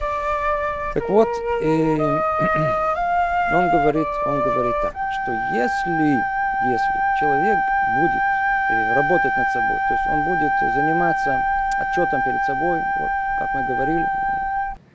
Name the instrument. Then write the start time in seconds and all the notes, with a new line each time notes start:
flute
0.00 D5
0.99 A#4
1.97 D#5
2.95 F5
3.93 D5
4.93 G5